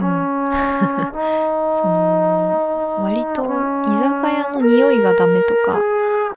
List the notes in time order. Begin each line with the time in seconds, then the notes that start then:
0.00 C#4
1.12 D#4
3.44 C#4
4.60 A#4
5.73 G#4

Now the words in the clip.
うん。その、割と居酒屋の匂いがダメとか